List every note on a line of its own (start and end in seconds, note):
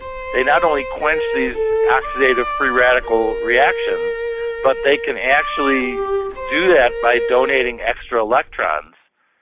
0.00 1.00 C5
1.00 1.50 A#4
1.54 2.01 A4
2.01 3.02 D5
3.02 5.30 A#4
5.30 5.80 D5
5.80 6.31 G4
6.35 6.82 C5
6.82 7.83 A#4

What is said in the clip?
They not only quench these oxidative free radical reactions, but they can actually do that by donating extra electrons